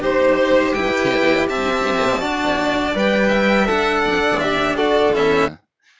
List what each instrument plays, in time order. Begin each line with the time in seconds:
0.00 cello D#4, trombone G4, violin C5
0.73 cello E4, violin B4 G5
1.48 cello C4, violin E5 A5
2.20 cello D4, trombone F#4, violin D5
2.95 cello G3, trombone B4, violin G5
3.28 violin E5
3.66 cello D4, trombone A4, violin F#5
4.04 violin D5
4.39 trombone G4, violin E5
4.76 trombone F#4, violin A4 D5
5.12 cello C#4, trombone E4, violin E5